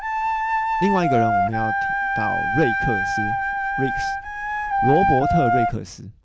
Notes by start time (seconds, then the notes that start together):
0.00 A5
1.00 F5
1.51 G5
4.22 G#5
4.71 G5
5.20 F5